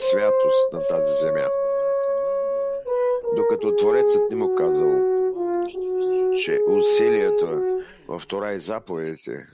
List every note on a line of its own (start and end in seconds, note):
0.00 0.71 C5
0.73 2.85 C#5
2.85 3.21 B4
3.23 3.58 A#4
3.58 4.29 G#4
4.29 5.34 F#4
5.34 5.70 F4
5.73 6.43 F#4
6.43 7.49 G#4
7.49 7.84 F#4